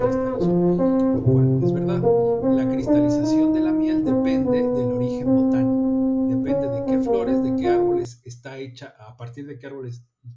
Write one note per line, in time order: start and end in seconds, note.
0.00 0.39 C4
0.39 0.77 F3
0.77 1.18 C4
1.25 1.61 C3
1.61 2.01 F3
2.02 2.42 A#3
2.42 2.82 C4
2.86 3.22 D4
3.22 4.02 D#4
4.05 4.44 C4
4.44 5.25 B3
5.25 6.46 C4
6.47 6.86 C#4
6.86 7.06 C4
7.06 7.26 A#3
7.26 7.63 C4
7.63 8.03 F4